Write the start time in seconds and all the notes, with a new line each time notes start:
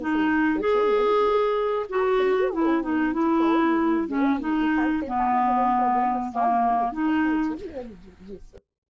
0.00 D#4
0.59 G#4
1.89 F#4
2.52 E4
2.82 D#4
3.13 E4
4.07 C#4
4.39 D#4
5.06 B3
6.32 A#3
6.92 D#4